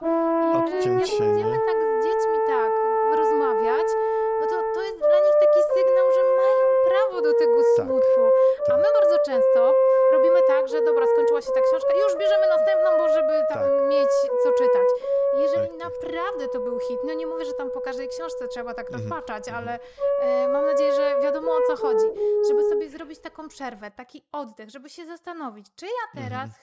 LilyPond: \new Staff \with { instrumentName = "horn" } { \time 4/4 \tempo 4 = 84 e'4 fis'8 gis'8 a'2~ | a'2. d''4 | c''2 ais'4 c''4 | d''4 c''2 ais'4 |
c''8 cis''8 dis''2 cis''4 | b'4 cis''4 b'2~ | b'1 | cis''2 b'8 a'8 gis'4 | }